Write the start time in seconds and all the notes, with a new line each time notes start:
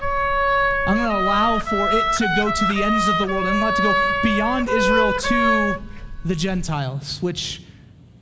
0.00 C#5
1.08 D#5
1.65 E5
2.20 F#5
2.45 E5
2.74 D#5
3.27 C#5
4.66 B4
5.22 C#5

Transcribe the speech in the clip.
I'm going to allow for it to go to the ends of the world. I'm going to go beyond Israel to the Gentiles, which